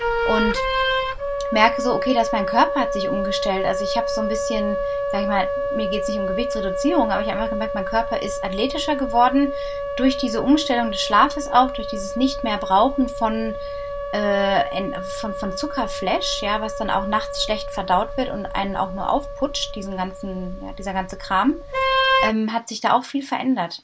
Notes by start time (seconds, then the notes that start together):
0.00 A#4
0.55 C5
1.18 C#5
21.73 C5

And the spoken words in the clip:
und merke so, okay, dass mein Körper hat sich umgestellt. Also ich habe so ein bisschen, sag ich mal, mir geht es nicht um Gewichtsreduzierung, aber ich habe einfach gemerkt, mein Körper ist athletischer geworden durch diese Umstellung des Schlafes auch, durch dieses nicht mehr brauchen von äh, von, von Zuckerflash, ja, was dann auch nachts schlecht verdaut wird und einen auch nur aufputscht, diesen ganzen, ja, dieser ganze Kram, ähm, hat sich da auch viel verändert.